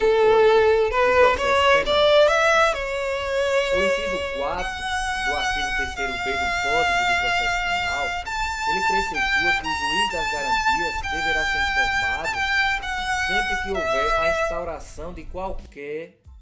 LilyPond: \new Staff \with { instrumentName = "violin" } { \time 4/4 \tempo 4 = 131 a'2 b'4 cis''4 | d''4 e''4 cis''2~ | cis''2 fis''2~ | fis''4 f''2.~ |
f''2 a''2 | g''4 ais''4 a''2 | g''2~ g''8. a''16 g''4 | fis''2 e''2 | }